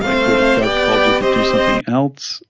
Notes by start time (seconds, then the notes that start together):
0.00 A3 C4 C5 F5
0.60 B3 G4 D5 G5
1.21 C4 C5 D#5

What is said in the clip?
Like, would have God called you to do something else?